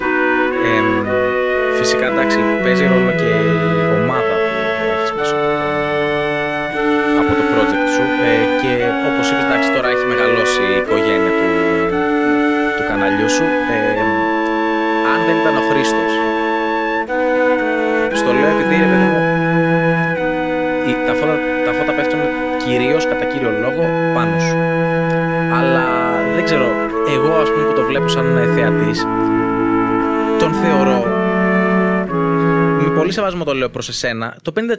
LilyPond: <<
  \new Staff \with { instrumentName = "trumpet" } { \time 4/4 \tempo 4 = 58 b'8 cis''8 dis''4 e''2~ | e''4 fis''2~ fis''8 g''8~ | g''8 fis''8. e''16 d''4 e''4 fis''8~ | fis''8 gis''4 a''2~ a''8~ |
a''8 fis''4 gis''2 fis''8~ | fis''2. gis''4~ | gis''4 e''4 cis''4 b'4 | a'2 d''4 cis''4 | }
  \new Staff \with { instrumentName = "clarinet" } { \time 4/4 fis'4 b'2. | cis''4 d''4. a'4 b'8~ | b'8 cis''4 b'4 a'4.~ | a'8 b'4 cis''2~ cis''8~ |
cis''8 b'2.~ b'8~ | b'1~ | b'2 a'4 gis'4 | e'2 a'4 gis'4 | }
  \new Staff \with { instrumentName = "clarinet" } { \time 4/4 dis'8 e'8 fis'4 e'8 fis'8 gis'4 | a'2~ a'8 d'4.~ | d'8 cis'4 fis'4 e'4 d'8~ | d'4. e'2~ e'8~ |
e'8 dis'4 e'2 dis'8~ | dis'2. e'4~ | e'2.~ e'8 d'8 | cis'4. b8 a4 cis'4 | }
  \new Staff \with { instrumentName = "cello" } { \time 4/4 b4. a8 gis8 fis8 e4 | a4 d4. d'8 cis'8 b8~ | b8 ais4 b4 cis'4 d'8~ | d'8 b4 a2~ a8~ |
a8 b8 a8 gis8 fis8 e4 b8~ | b2. e4~ | e4 gis4 a4 e4 | a,4 a8 g8 fis4 e4 | }
>>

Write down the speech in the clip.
Ε, Φυσικά εντάξει, παίζει ρόλο και η ομάδα που έχεις πίσω από το, από το project σου ε, και όπως είπες εντάξει τώρα έχει μεγαλώσει η οικογένεια του, ναι. του καναλιού σου. Ε, αν δεν ήταν ο Χρήστος, στο λέω επειδή ρε παιδί μου τα φώτα, τα φώτα πέφτουν κυρίως κατά κύριο λόγο πάνω σου. Αλλά δεν ξέρω, εγώ ας πούμε που το βλέπω σαν θεατής, τον θεωρώ με πολύ σεβασμό το λέω προς εσένα, το